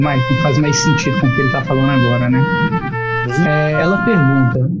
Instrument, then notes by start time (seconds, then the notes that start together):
oboe
0.01 C5
0.62 A#4
1.02 C5
1.23 D5
1.65 C5
2.31 A#4
2.70 A4
2.80 G4
2.91 A4
3.28 G4
3.72 F4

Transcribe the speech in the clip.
Mike, faz mais sentido com o que ele está falando agora, né? Uhum. É, ela pergunta,